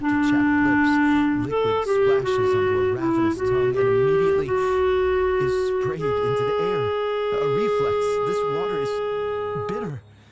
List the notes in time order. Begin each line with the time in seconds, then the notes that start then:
0.00 D4
1.48 A4
1.85 G4
2.22 F#4
2.97 E4
3.35 F#4
3.73 G4
4.45 F#4
5.97 G#4